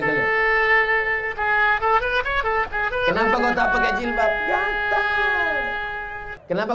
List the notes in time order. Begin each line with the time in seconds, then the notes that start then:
0.00 A4
1.37 G#4
1.80 A4
2.00 B4
2.24 C#5
2.43 A4
2.71 G#4
2.91 B4
3.14 A4
3.37 G#4
3.56 F#4
4.03 G#4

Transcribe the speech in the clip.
kalian. Kenapa kau tak pakai jilbab? Gatal. Kenapa